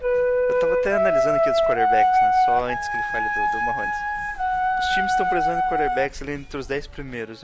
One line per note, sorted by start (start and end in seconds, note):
0.00 0.87 B4
0.89 1.74 E5
1.74 2.60 F#5
2.66 4.36 G#5
4.36 6.10 F#5